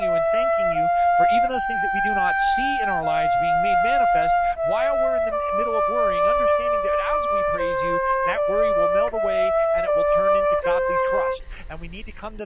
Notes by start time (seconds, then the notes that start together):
0.00 E5
0.73 F5
1.51 G5
3.02 F5
4.55 E5
5.31 D5
7.57 C5
8.34 D5
9.12 E5
9.85 D5
10.63 C5